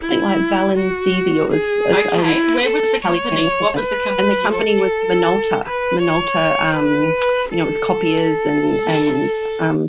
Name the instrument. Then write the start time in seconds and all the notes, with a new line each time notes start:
violin
0.01 E4
0.75 F#4
1.50 G#4
2.24 E4
2.62 A4
3.01 C#5
3.75 B4
4.50 A4
5.66 B4
5.98 C#5
6.73 B4
7.50 A4